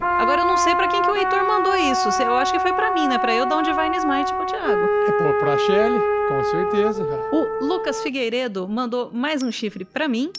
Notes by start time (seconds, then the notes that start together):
0.00 F4
1.15 F#4
4.64 G#4
6.93 A4